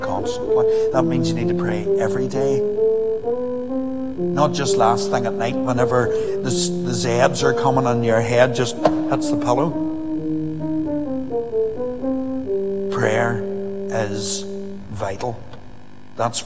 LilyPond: \new Staff \with { instrumentName = "tuba" } { \time 4/4 \tempo 4 = 130 c'8 b8 a4 e4 f4 | g4 gis4 a4 b4 | c'4 f4 g2 | c'8 ais8 a8 g8 f2 |
ais2. dis'4 | d'4 dis'4 dis4 dis'8 d'8 | c'8 ais8 a8 b8 c'4 g4~ | g1 | }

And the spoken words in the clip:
constantly. That means you need to pray every day. Not just last thing at night whenever the, the Zeds are coming and your head just hits the pillow. Prayer is vital. That's